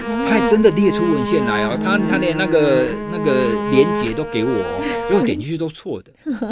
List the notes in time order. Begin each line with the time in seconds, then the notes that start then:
0.00 A#3
0.55 G#3
1.70 D#3
2.89 G#3
4.08 A#3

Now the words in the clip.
嗯、他还真的列出文献来哦，嗯、他他连那个那个连结都给我，结果点进去都错的。